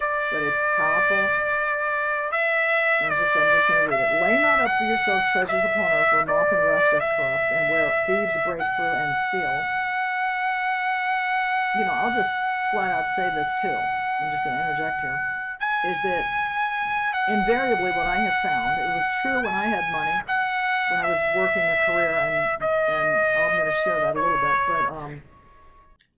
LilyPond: \new Staff \with { instrumentName = "trumpet" } { \time 4/4 \tempo 4 = 77 d''2. e''4 | d''4 e''4 fis''4 e''4 | d''4 e''2 fis''4~ | fis''1~ |
fis''1 | gis''2 fis''2~ | fis''4 gis''4 fis''4 e''4~ | e''4 dis''2 cis''4 | }